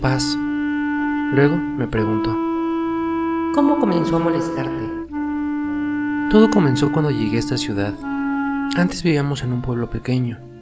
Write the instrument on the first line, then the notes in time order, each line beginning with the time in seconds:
clarinet
0.00 D4
1.92 E4
5.08 D4
7.98 C#4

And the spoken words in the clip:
paz. Luego me preguntó, ¿Cómo comenzó a molestarte? Todo comenzó cuando llegué a esta ciudad. Antes vivíamos en un pueblo pequeño,